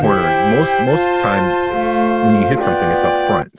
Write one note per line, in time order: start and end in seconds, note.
0.00 0.86 E4
0.00 0.86 G4
0.00 2.58 C5
0.00 0.86 G5
0.86 1.72 F4
0.86 3.42 F4
0.86 1.72 A5
1.72 2.58 A3
1.72 2.58 F5
2.58 3.42 B3
2.58 3.42 D5
2.58 3.42 G5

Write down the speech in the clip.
corner. Most most of the time, when you hit something, it's up front.